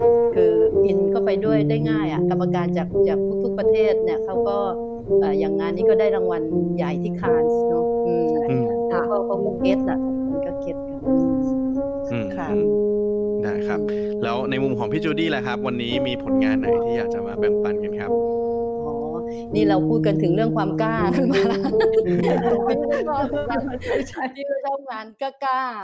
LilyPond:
\new Staff \with { instrumentName = "tuba" } { \time 4/4 \tempo 4 = 83 ais8 a8 g4 d8 dis8 f4 | g4 a4 ais4 g4 | a4 f4 ais2~ | ais4~ ais16 c'4 cis'4 c'8.~ |
c'16 cis'4 gis2~ gis8.~ | gis2 cis'8 c'8 ais4 | gis4 ais2 dis4~ | dis4 f8 g8 a8 f8 ais4 | }